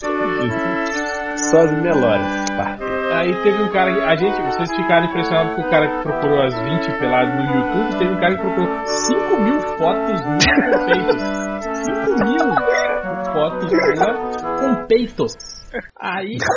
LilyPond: <<
  \new Staff \with { instrumentName = "flute" } { \time 4/4 \tempo 4 = 129 d''4 e''4 fis''2 | g''2 dis''4 gis''4 | e''4 fis''4 gis''4 fis''4~ | fis''4 e''2 fis''4~ |
fis''4 e''4. d''4.~ | d''4 e''4 fis''2 | e''2 fis''4 d''4 | cis''4 b'4 a'4 gis'4 | }
  \new Staff \with { instrumentName = "oboe" } { \time 4/4 a'1 | b'2 c''4 dis''4 | cis''4 b'8 a'8 gis'4 cis''4 | b'8 a'8 g'4 a'2 |
b'2 a'2~ | a'2. b'4~ | b'4 a'8 g'8 fis'2~ | fis'8 e'8 dis'8 e'8 fis'8 dis'8 e'4 | }
  \new Staff \with { instrumentName = "clarinet" } { \time 4/4 fis'4 e'4 d'2~ | d'2 g'4 gis'4~ | gis'4 fis'4 e'2 | dis'4 b4 e'4 d'4~ |
d'2 cis'4 fis'4~ | fis'4 cis'4 d'2~ | d'4 cis'2 b4 | ais4 fis4 b2 | }
  \new Staff \with { instrumentName = "bassoon" } { \time 4/4 d'4 cis'4 d'4 d4 | g2 c'2 | cis'4 dis'4 e'4 a4 | b4 e4 cis'4 d'8 cis'8 |
b8 a8 g4 a4 d4~ | d4 a4 d'8 cis'8 b8 a8 | g4 a4 ais4 b4 | fis4 b,8 cis8 dis8 b,8 e4 | }
>>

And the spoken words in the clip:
Isso. Só as melhores partes. Aí teve um cara que. A gente, vocês ficaram impressionados com o cara que procurou as 20 peladas no YouTube. Teve um cara que procurou 5 mil fotos nua com peitos. 5 mil fotos nua com peitos. Aí.